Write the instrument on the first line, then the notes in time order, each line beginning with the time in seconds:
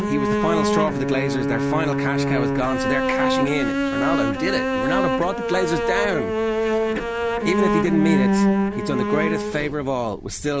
cello
0.00 G#3
0.89 C#3
2.64 C4
3.47 C#4
4.34 C4
5.23 A#3
6.09 A3
6.98 A#3
7.41 G#3
7.87 G3
8.72 G#3